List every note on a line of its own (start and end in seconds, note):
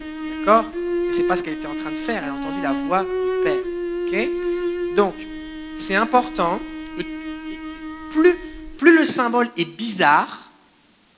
0.00 0.72 D#4
0.73 1.44 F4
1.44 2.17 D#4
2.19 2.92 C#4
2.94 3.62 F#4
3.62 5.09 F4
5.11 8.77 D#4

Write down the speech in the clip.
D'accord? Et c'est pas ce qu'elle était en train de faire. Elle a entendu la voix du père. Ok? Donc, c'est important. Plus, plus le symbole est bizarre